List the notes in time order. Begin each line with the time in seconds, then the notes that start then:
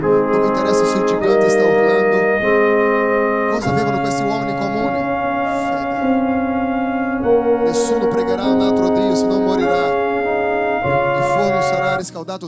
0.00 G#3 C4 D#4 G#4
1.19 G3 A#3 D#5
2.40 G#3 C4 G#4
3.62 C#3 C#4 F5
4.80 C#4
6.01 C4
7.20 A#3 A#4 F#5
8.41 C4 D#4 G#4
9.60 C#4 F5
10.23 D#4
10.81 C#3 F4 C#5
11.43 F#4